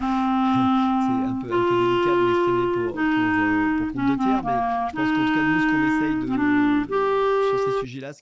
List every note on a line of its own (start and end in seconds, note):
0.00 1.46 C4
1.49 2.93 F4
2.93 3.91 D#4
3.94 4.16 C#4
4.16 4.41 C4
4.42 4.91 A#3
4.93 6.27 D#4
6.27 6.36 C4
6.36 6.85 D4
6.88 7.85 G4